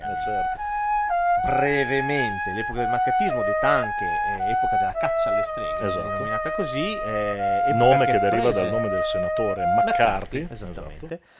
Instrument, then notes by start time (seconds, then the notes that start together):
flute
0.00 F#5
0.57 G#5
1.10 F5
1.37 F#5
1.64 G#5
2.75 F#5
3.29 D#5
3.82 G#5
4.37 F#5
4.94 E5
5.45 D#5
7.37 F5
8.47 D#5
9.55 F5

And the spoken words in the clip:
anni. Eh, certo. brevemente l'epoca del marcatismo, detta anche eh, epoca della caccia alle streghe, Esatto. denominata così. eh, Nome che, deriva prese- dal nome del senatore McCarthy. esattamente. esatto.